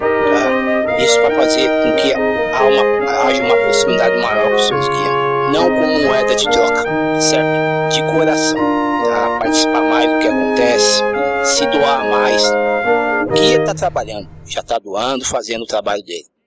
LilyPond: <<
  \new Staff \with { instrumentName = "trumpet" } { \time 4/4 \tempo 4 = 140 dis''2 f''4 g''4~ | g''4 dis''2 f''4~ | f''4 dis''2 cis''4~ | cis''4 dis''2 f''4 |
g''1 | ais''2 g''2 | gis''2 f''4 g''4 | gis''4 f''2 dis''4 | }
  \new Staff \with { instrumentName = "horn" } { \time 4/4 ais'4 c''8 dis''4 d''8 dis''4~ | dis''4 gis'8 ais'8 c''4 cis''4~ | cis''2 c''4 gis'4~ | gis'4. ais'8 c''4 ais'4~ |
ais'1~ | ais'4 d''4 ais'2 | gis'4 c''4 cis''2 | c''2 ais'8 gis'8 g'4 | }
  \new Staff \with { instrumentName = "trombone" } { \time 4/4 g'2 ais'2~ | ais'4 dis'4 gis'2 | ais'2 gis'8 fis'8 f'4~ | f'4 dis'4 gis'4 d'4 |
dis'1 | f'2 dis'2~ | dis'4 gis'2 ais'4 | dis'2 d'4 ais4 | }
  \new Staff \with { instrumentName = "tuba" } { \time 4/4 dis'8 d'8 c'4 ais4 dis'4~ | dis'8 cis'8 c'8 ais8 gis4 cis'8 c'8 | ais8 gis8 fis4 gis4 cis4~ | cis4 c'4 gis4 ais4 |
dis2. dis'4 | d'4 ais4 dis'2 | c'4 gis4 cis'4 ais4 | gis2 ais4 dis4 | }
>>